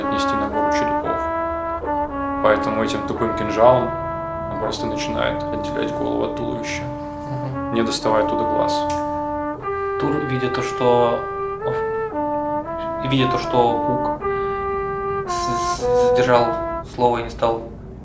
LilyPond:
\new Staff \with { instrumentName = "trombone" } { \time 4/4 \tempo 4 = 114 cis'4 d'4 e'4. d'8 | cis'2 e'2~ | e'4 d'2.~ | d'2~ d'16 cis'4 d'8.~ |
d'2~ d'16 g'4.~ g'16~ | g'2 a'4 d'4 | e'4 f'8 e'8 d'4 g'4~ | g'4 f'4 b4 e'4 | }